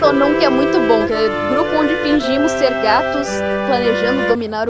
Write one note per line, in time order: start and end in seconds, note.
0.00 1.10 E3
0.00 1.09 E4
0.00 1.09 G4
0.00 1.09 C5
1.09 2.17 D3
1.09 2.19 F4
1.09 1.63 A4
1.09 2.18 D5
1.64 2.18 B4
2.17 3.26 C3
2.17 3.82 G4
2.17 3.24 C5
2.17 3.25 E5
3.24 4.35 G3
3.24 4.33 B4
3.24 4.34 D5
3.82 4.35 F4